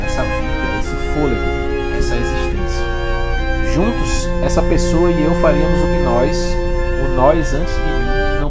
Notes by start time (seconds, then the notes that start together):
0.00 C4 D#4 C5 G#5
0.40 A#4 G5
0.83 C#4 F4 G#4 F5
1.69 G#5
2.08 C4
2.53 A#3 C#5 G5
3.38 C4 E4 C5
3.79 G#5
4.21 F3 F4 A5
6.76 F4
7.60 E4 G4 G5
8.03 D4 D5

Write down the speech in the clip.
essa vida, esse fôlego, essa existência. Juntos, essa pessoa e eu faríamos o que nós, o nós antes de mim, não